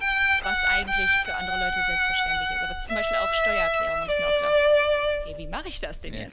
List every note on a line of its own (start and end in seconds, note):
0.00 0.41 G5
0.43 0.84 F#5
0.87 1.24 G5
1.24 2.86 F#5
2.89 4.07 E5
4.07 5.29 D5